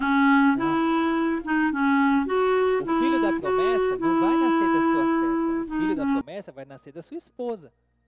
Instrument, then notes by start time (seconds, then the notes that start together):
clarinet
0.00 C#4
0.57 E4
1.44 D#4
1.72 C#4
2.25 F#4
2.84 E4
3.41 F#4
3.98 E4
5.66 D#4
5.95 C#4